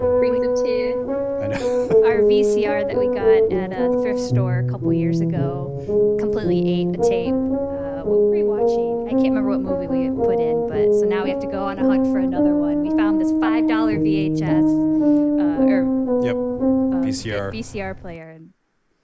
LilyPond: \new Staff \with { instrumentName = "tuba" } { \time 4/4 \tempo 4 = 112 b2 cis'4 b8 a8 | gis4 cis'8 b8 a8 fis8 b4 | b,4 e4 cis4 gis4 | f4 ais8 c'8 cis'4 gis4 |
ais4 c'4 cis'8 c'8 ais4 | gis4 cis'4 c'4 d'4 | dis'2 dis4 dis'4 | d'4 c'4 b4 c'4 | }